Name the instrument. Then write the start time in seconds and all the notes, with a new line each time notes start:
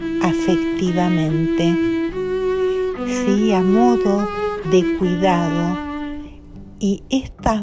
viola
0.00 E4
0.87 D#4
1.30 E4
2.11 F#4
2.96 B3
3.37 F#4
4.18 G#4
4.64 F#4
4.80 E4
5.03 D4